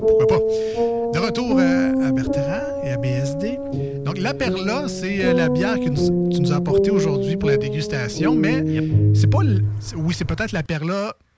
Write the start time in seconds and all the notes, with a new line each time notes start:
0.00 A3
0.74 A#3
1.48 C4
2.26 C#4
3.72 C#3
4.44 F#3
5.22 B3
5.96 F3
6.68 G3
7.40 G#3
8.16 D#3
8.91 G#2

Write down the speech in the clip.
Pourquoi pas? De retour à, à Bertrand et à BSD. Donc, la Perla, c'est euh, la bière que nous- tu nous as apportée aujourd'hui pour la dégustation, mais Yep. c'est pas. Oui, c'est peut-être la Perla